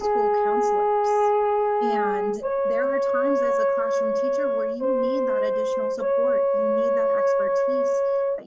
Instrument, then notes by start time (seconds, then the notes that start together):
horn
0.00 G#4
2.42 C#5
4.80 C5
5.99 C#5